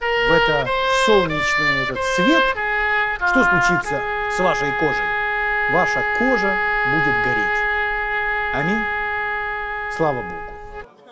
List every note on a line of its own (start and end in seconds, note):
0.01 0.65 A#4
0.65 1.28 C5
1.28 1.92 D5
1.95 2.55 C5
2.55 3.19 G#4
3.19 3.83 F4
3.84 10.85 G#4